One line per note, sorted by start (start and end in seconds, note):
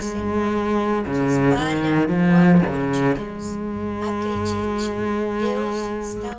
0.00 1.05 G#3
1.06 1.58 C#3
1.58 2.08 D#3
2.08 2.61 F3
2.67 3.16 C#3
3.16 6.32 G#3